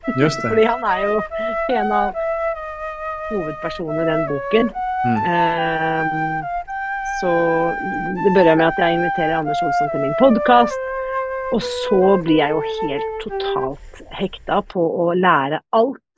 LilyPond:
\new Staff \with { instrumentName = "flute" } { \time 4/4 \tempo 4 = 140 e''2 dis''4 e''4 | fis''4 e''4 dis''2~ | dis''4 e''4 cis''4 fis''4 | a''4 g''2 f''8 g''8~ |
g''2. a''4 | g''2 f''4 e''4 | d''4 c''2 b'4 | c''8 b'8 a'2 g'4 | }